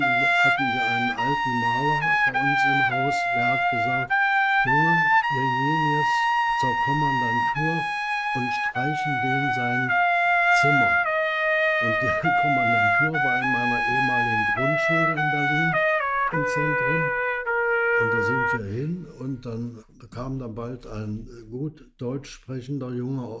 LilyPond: \new Staff \with { instrumentName = "trumpet" } { \time 4/4 \tempo 4 = 103 f''4 g''4 ais''4. gis''8 | g''4 f''2 g''4 | a''4 ais''2.~ | ais''4 gis''2 fis''4~ |
fis''4 f''2 dis''4~ | dis''4 f''4. fis''8 gis''4~ | gis''4 e''4 fis''4 dis''8 cis''8 | b'2 ais'2 | }